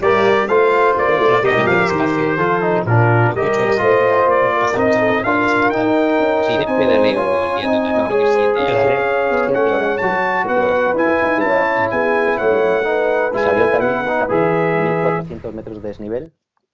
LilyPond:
<<
  \new Staff \with { instrumentName = "trumpet" } { \time 4/4 \tempo 4 = 126 d''4 f''4 d''4 dis''8 f''8 | c''2 ais'4 dis''4~ | dis''4 d''4 dis''4 f''4 | g''2 gis''2~ |
gis''2 f''2 | fis''4 a''4 fis''4 gis''4 | a''4 gis''4 fis''2 | gis''4 fis''4 e''2 | }
  \new Staff \with { instrumentName = "horn" } { \time 4/4 ais'4 c''2 ais'4~ | ais'4 a'4 f'4 ais'4 | c''4. ais'4 a'8 ais'4~ | ais'2 c''4 cis''4 |
dis''4 cis''8 c''8 cis''2~ | cis''2 b'2 | cis''4 gis'4 cis''4 b'4~ | b'1 | }
  \new Staff \with { instrumentName = "trombone" } { \time 4/4 g'4 f'2 g'4~ | g'4 f'8 dis'8 d'4 g'4 | f'2 dis'4 f'4 | dis'2. f'4 |
dis'4 gis'2. | cis'4 fis'2 e'4~ | e'2. dis'4 | e'4. dis'8 gis'2 | }
  \new Staff \with { instrumentName = "tuba" } { \time 4/4 g4 a4 ais8 a8 g8 f8 | dis4 f4 ais,4 g4 | a4 ais4 c'4 d'4 | dis'4 cis'4 c'4 cis'4 |
c'4 gis4 cis'4. b8 | a8 gis8 fis4 b4 e'8 dis'8 | cis'4 b4 a2 | gis8 a8 b4 e2 | }
>>